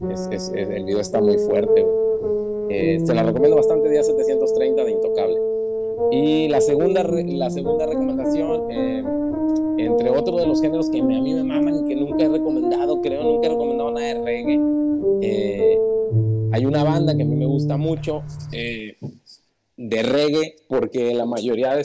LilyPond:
\new Staff \with { instrumentName = "tuba" } { \time 4/4 \tempo 4 = 108 fis2 gis4 a4 | gis4 e4 a2~ | a2~ a8. ais4 a16~ | a16 g8 f4 ais8 c'8 d'8 ais8 c'16~ |
c'16 d'8 dis'4 ais4 dis'4 c'16~ | c'8. d'4 dis'4 f'4 ais16~ | ais2 d'4 g4 | a4 a,4 d2 | }